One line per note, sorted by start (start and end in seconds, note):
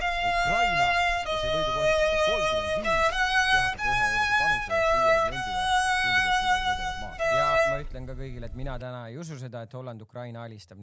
0.00 1.25 F5
1.25 2.81 D#5
2.84 3.11 E5
3.11 3.74 F#5
3.78 4.69 G#5
4.69 5.31 E5
5.31 7.18 F#5
7.18 7.80 E5